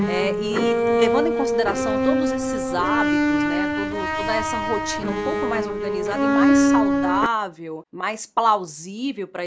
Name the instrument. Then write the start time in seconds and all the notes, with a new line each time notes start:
double bass
0.00 G#3
0.58 A#3
1.69 C4
2.81 D4
3.91 D#4
5.03 G#3
6.12 C#4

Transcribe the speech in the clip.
É, e levando em consideração todos esses hábitos, né? Todo, toda essa rotina um pouco mais organizada e mais saudável, mais plausível para a